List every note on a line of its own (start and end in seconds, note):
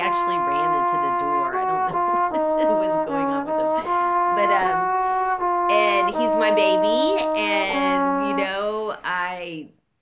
0.00 1.52 F4
1.52 1.91 F#4
1.92 2.30 F4
2.30 3.07 D#4
3.08 3.45 C#4
3.45 3.84 D#4
3.84 4.61 F4
4.63 5.39 F#4
5.39 6.13 F4
6.13 7.67 D#4
7.72 8.49 C#4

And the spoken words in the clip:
actually ran into the door. I don't know what was going on with him. But um and he's my baby and you know i